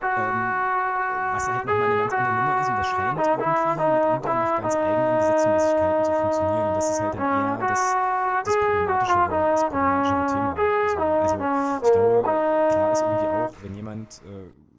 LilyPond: \new Staff \with { instrumentName = "trombone" } { \time 4/4 \tempo 4 = 142 fis'1 | gis'4 fis'2~ fis'8 dis'8 | e'4 dis'4 e'4 dis'4~ | dis'1~ |
dis'4 cis'4 fis'2 | gis'4 fis'8 f'8 dis'4 cis'4~ | cis'4 gis'4 dis'4 cis'4 | ais4 dis'2. | }